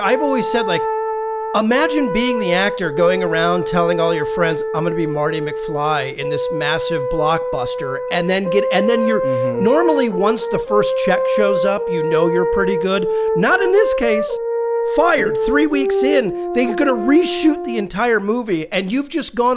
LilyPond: \new Staff \with { instrumentName = "horn" } { \time 4/4 \tempo 4 = 107 a'2. b'4~ | b'4 a'2.~ | a'2. b'4~ | b'2. c''4~ |
c''4 ais'4 a'8 ais'8 c''4~ | c''4 ais'2 a'4 | ais'8 c''8 d''8 ais'4. a'4 | g'4 f'2. | }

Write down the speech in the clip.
I've always said, like, imagine being the actor going around telling all your friends, "I'm going to be Marty McFly in this massive blockbuster," and then get and then you're mm-hmm. normally once the first check shows up, you know you're pretty good. Not in this case. Fired three weeks in, they're going to reshoot the entire movie, and you've just gone